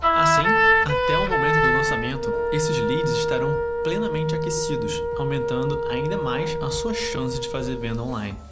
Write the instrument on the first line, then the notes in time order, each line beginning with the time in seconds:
oboe
0.02 E4
0.43 A4
0.88 B4
1.30 A4
2.13 A#4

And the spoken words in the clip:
Assim, até o momento do lançamento, esses leads estarão plenamente aquecidos, aumentando ainda mais a sua chance de fazer venda online.